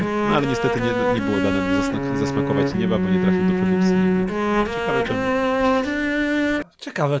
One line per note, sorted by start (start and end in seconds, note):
0.00 0.39 G#3
0.39 0.78 A#3
0.78 1.17 B3
1.18 1.93 C#4
1.93 2.71 C#3
2.72 4.28 F#3
4.29 4.66 G#3
4.66 5.05 A#3
5.08 5.84 C4
5.84 6.62 D4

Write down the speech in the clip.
Tak, no ale niestety nie, nie było dane nam zasmakować nieba, bo nie trafił do produkcji nigdy. Ciekawe czemu. Ciekawe